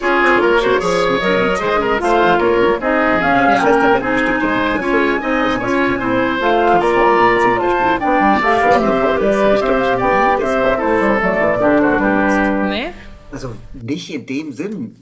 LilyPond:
<<
  \new Staff \with { instrumentName = "flute" } { \time 4/4 \tempo 4 = 150 cis''2. dis''4~ | dis''4 f''4 cis''4 dis''4 | f''4 g''4 gis''2~ | gis''1 |
f''4 ais''2 a''4 | g''4 f''4 e''4 d''4 | e''8 f''8 g''4 e''4 c''4 | d''4. c''8 b'2 | }
  \new Staff \with { instrumentName = "oboe" } { \time 4/4 gis'4 ais'8 c''8 cis''2 | c''8 ais'8 c''4 ais'4 gis'4~ | gis'4 ais'4 gis'4 c''4 | cis''4 dis''4 cis''4 c''4~ |
c''4 d''2 c''4 | d''2 c''4 b'4 | c''4 d''4 c''4 a'4~ | a'4 g'8 fis'8 g'2 | }
  \new Staff \with { instrumentName = "clarinet" } { \time 4/4 f'4. fis'8 gis'4 ais'4 | gis'4 f'2 dis'4 | cis'2 dis'2 | f'4 dis'4 f'4 e'4 |
f'2.~ f'8 e'8 | d'4 g'2.~ | g'2. e'4 | a4 d'2. | }
  \new Staff \with { instrumentName = "bassoon" } { \time 4/4 cis'8 c'8 ais4 f4 fis4 | gis4 a4 ais4 c'4 | cis'4 ais4 c'4 gis4 | cis'4 c'4 cis'4 c'4 |
a4 ais2 f'4 | b8 g8 a8 b8 c'4 g4 | c'4 b4 c'4 a8 g8 | fis8 e8 d4 g2 | }
>>